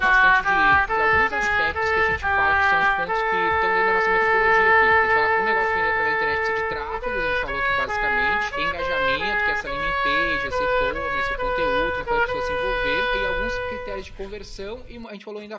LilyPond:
\new Staff \with { instrumentName = "oboe" } { \time 4/4 \tempo 4 = 137 fis'4 g'4 a'4 gis'4 | a'4 g'2 a'4~ | a'1~ | a'1 |
b'4 cis''4 gis'4. cis''8 | c''4 gis'4 cis''2 | b'4 cis''4 b'4. ais'8 | b'1 | }